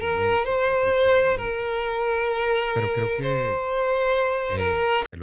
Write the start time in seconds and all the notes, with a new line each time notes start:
0.00 A#4
0.45 C5
1.37 A#4
3.22 C5
4.58 A#4